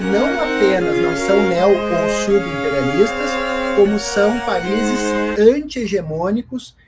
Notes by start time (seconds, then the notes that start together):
0.00 A#3 C#4 A#4 F#5
0.38 C4 D#4
0.77 C#4 F4 G#4 F5
1.16 F#4 A#4
1.54 G#3 G#4 C5 D#5
2.28 C#4 C#5 F5
3.06 C4
3.85 A#3 A#4 F#5
4.62 G#3 D#4 C5